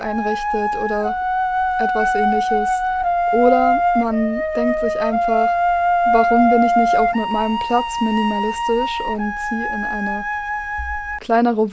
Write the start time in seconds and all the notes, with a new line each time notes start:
0.00 G#5
1.02 F#5
3.03 F5
4.09 D#5
5.10 F5
7.12 A#5
9.17 G#5